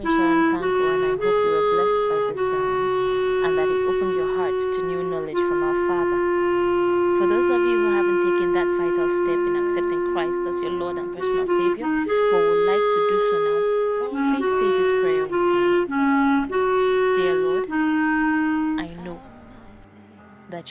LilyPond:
\new Staff \with { instrumentName = "clarinet" } { \time 4/4 \tempo 4 = 102 e'4 fis'4 gis'2 | fis'1~ | fis'4 f'2.~ | f'1~ |
f'2. fis'8 f'8 | dis'8 gis'2.~ gis'8 | cis'8 fis'4. f'4 cis'4 | fis'2 dis'2 | }